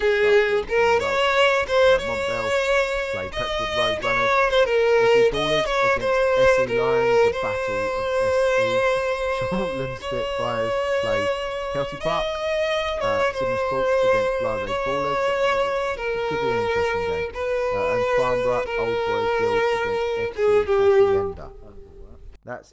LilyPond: \new Staff \with { instrumentName = "violin" } { \time 4/4 \tempo 4 = 90 gis'4 ais'8 cis''4 c''8 cis''4~ | cis''4 dis''4 cis''8. c''16 ais'4 | dis''8 cis''8 c''4 ais'4 c''4~ | c''2. cis''4~ |
cis''2 dis''4. cis''8 | c''2 cis''2 | ais'2 b'2 | ais'2~ ais'8 gis'8 g'4 | }